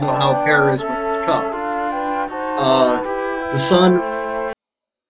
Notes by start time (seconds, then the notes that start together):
0.00 B3 D4 D5 G5
0.77 C#4 A4 E5
1.52 D4 F4 F5
1.90 B4 G5
2.28 D#4 F#4 C5 A5
2.66 B4
3.03 E4 G4 G5
3.40 E4
3.80 A3 C5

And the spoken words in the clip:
know how a bear is with its cub. Uh, the son,